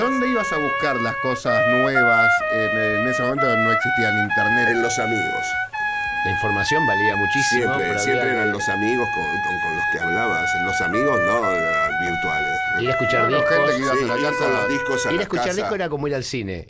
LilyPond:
\new Staff \with { instrumentName = "trumpet" } { \time 4/4 \tempo 4 = 126 cis''2. dis''4 | f''4 dis''2 e''4 | fis''4 gis''4 fis''2 | gis''2 a''4 gis''4 |
fis''2 gis''2~ | gis''4 fis''2 d''4 | e''4 fis''2 e''4 | d''4 cis''8 b'2~ b'8 | }